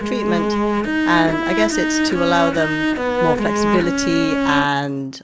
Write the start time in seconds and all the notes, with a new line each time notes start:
0.00 G#3
0.84 D#4
1.31 E4
1.70 D#4
2.13 C#4
2.55 D#4
2.96 B3
3.38 G#3
3.81 C#4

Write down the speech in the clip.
treatment. And I guess it's to allow them more flexibility and